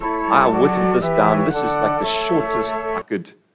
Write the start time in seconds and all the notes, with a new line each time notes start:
0.00 A3 E4 A4 C#5
0.27 G3
0.49 F#3 F#4 D5
0.99 E3 G4 B4 E5
1.26 C#5
1.49 D3 A4 D5 F#5
2.01 A3 C#5 E5